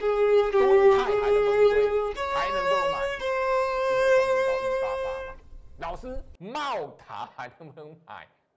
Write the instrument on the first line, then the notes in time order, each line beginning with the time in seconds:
violin
0.00 G#4
0.53 G4
1.06 G#4
2.15 C#5
3.19 C5